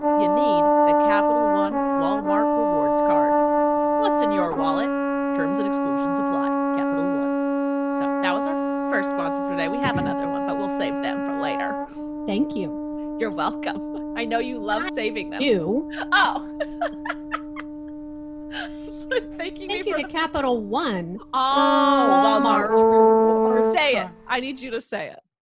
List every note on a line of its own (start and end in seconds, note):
0.00 1.69 D4
1.69 2.23 C#4
2.23 4.49 D4
4.55 11.89 C#4
11.89 21.51 D4
21.51 22.64 C#4
22.65 23.78 A3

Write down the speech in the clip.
you need the Capital One Walmart Rewards Card. What's in your wallet? Terms and exclusions apply. Capital One. So that was our first sponsor for today. We have another one, but we'll save them for later. Thank you. You're welcome. I know you love saving them. You. Oh. so thanking Thank me you for to the- Capital One. Oh, Walmart's Walmart rewards Say it. I need you to say